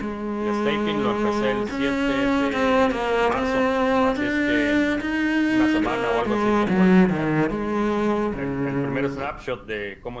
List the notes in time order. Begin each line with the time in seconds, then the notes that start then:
0.00 G#3
1.70 C#4
2.52 C4
2.90 A#3
3.32 C4
4.16 D4
5.00 D#4
5.85 A#3
6.25 G#3
6.69 F#3
7.09 D#3
7.50 G#3
8.34 C#3